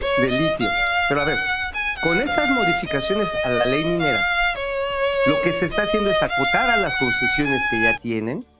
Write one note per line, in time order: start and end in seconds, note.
0.01 0.28 C#5
0.28 0.56 D#5
0.59 1.14 F5
1.14 1.71 F#5
1.74 1.96 G#5
1.96 2.24 F#5
2.26 2.83 F5
2.85 3.99 D#5
3.99 4.55 F5
4.55 5.69 C#5
5.71 6.28 D#5
6.29 6.85 F5
6.85 7.43 F#5
7.44 7.98 G#5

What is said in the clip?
litio. Pero a ver, con estas modificaciones a la ley minera, lo que se está haciendo es acotar a las concesiones que ya tienen.